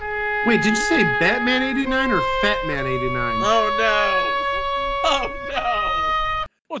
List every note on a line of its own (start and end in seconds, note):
0.00 1.85 G#4
1.85 2.76 C5
2.76 5.53 C#5
5.54 6.46 D#5